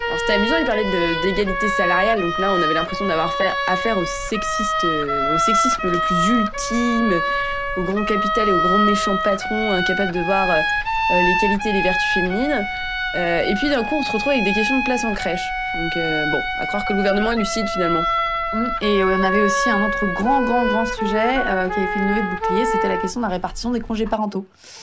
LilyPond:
\new Staff \with { instrumentName = "oboe" } { \time 4/4 \tempo 4 = 83 ais'4 b'4 cis''4 dis''4 | cis''2 dis''4 e''4 | dis''4 cis''2 dis''4~ | dis''4 fis''4 gis''4 a''4 |
gis''4 fis''2 gis''4~ | gis''4 fis''2. | e''2 cis''2 | b'4 a'8 fis'8 gis'4 a'4 | }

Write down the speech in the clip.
Alors c'était amusant, il parlait d'égalité salariale, donc là on avait l'impression d'avoir affaire au sexisme le plus ultime, au grand capital et au grand méchant patron incapable de voir euh, euh, les qualités et les vertus féminines. Euh, et puis d'un coup on se retrouve avec des questions de place en crèche. Donc bon, à croire que le gouvernement est lucide finalement. Hum, Et on avait aussi un autre grand, grand, grand sujet qui avait fait une levée de bouclier, c'était la question de la répartition des congés parentaux.